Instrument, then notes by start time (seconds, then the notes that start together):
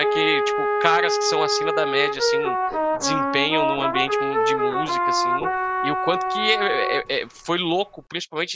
trombone
0.00 G#4
2.18 A#4
2.44 F#4
2.73 D#4
3.00 C#4
3.50 D#4
3.81 E4
3.93 F#4
4.08 G#4
4.33 A4
4.58 G#4
4.73 F#4
4.87 F4
5.43 F#4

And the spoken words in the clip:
é que, tipo, caras que são acima da média, assim, desempenham no ambiente de música, assim, e o quanto que é- é- é- foi louco, principalmente